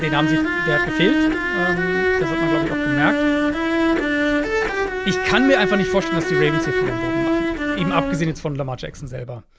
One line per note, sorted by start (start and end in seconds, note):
0.00 0.44 D#4
0.44 0.87 F4
0.87 1.32 D#4
1.33 1.77 F4
1.77 2.21 F#4
2.21 2.65 E4
2.69 3.53 D4
3.53 3.97 E4
3.99 4.43 D4
4.43 4.66 A4
4.68 4.87 G4
4.87 5.98 F#4
5.99 6.22 E4
6.23 6.45 F#4
6.45 6.64 E4
6.64 6.86 F#4
6.89 7.56 E4
7.57 7.78 D4
7.78 8.23 C#4